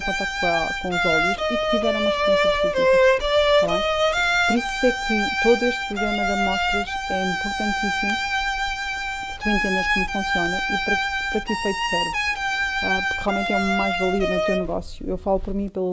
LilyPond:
\new Staff \with { instrumentName = "violin" } { \time 4/4 \tempo 4 = 131 g''2 f''4 dis''4 | d''2 c''4 d''4 | dis''4 f''4 g''2~ | g''4 f''2 g''4~ |
g''1~ | g''8 gis''4. g''2~ | g''4 ais''4. gis''8 g''4~ | g''4 f''2 dis''4 | }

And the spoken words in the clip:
contato com, a, com os óleos e que tiveram uma experiência positiva. Está bem? Por isso é que todo este programa de amostras é importantíssimo que tu entendas como funciona e para, para que efeito serve. Uh, porque realmente é uma mais-valia no teu negócio. Eu falo por mim e pela